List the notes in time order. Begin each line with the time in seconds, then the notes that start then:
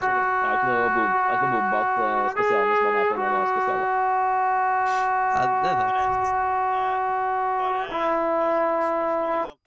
0.01 F#4
2.36 G#4
3.16 F#4
7.90 E4